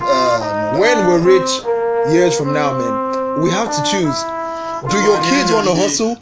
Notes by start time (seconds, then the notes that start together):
0.00 F4
0.40 D#4
0.80 D4
1.22 C4
1.63 A#3
2.43 C4
3.66 D4
4.02 E4
4.85 F4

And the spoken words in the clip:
Uh, no, when we're rich, years from now, man, we have to choose. Do No, your kids want to hustle?